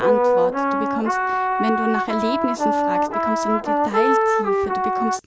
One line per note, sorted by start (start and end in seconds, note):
0.00 0.51 B3
0.51 1.04 C#4
1.05 2.08 F#4
2.08 2.58 E4
2.58 3.10 D4
3.11 3.64 E4
3.64 3.90 D4
3.93 4.44 A4
4.44 4.69 G4
4.69 5.19 F#4